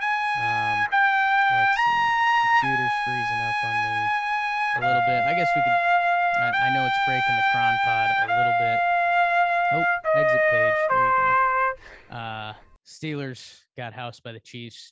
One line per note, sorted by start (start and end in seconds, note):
0.00 0.87 G#5
0.91 1.76 G5
1.76 2.62 A#5
2.62 4.80 G#5
4.81 6.52 F5
6.52 8.26 G5
8.27 10.01 F5
10.04 10.89 D#5
10.89 11.76 C5